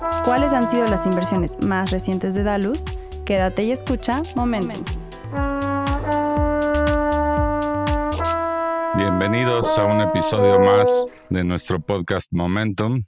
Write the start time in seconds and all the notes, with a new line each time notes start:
0.00 E4
1.41 F#4
5.31 C#4
6.03 D4
8.19 E4
9.64 D#4
10.34 B3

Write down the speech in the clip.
cuáles han sido las inversiones más recientes de Dalus? Quédate y escucha Momentum. Bienvenidos a un episodio más de nuestro podcast Momentum.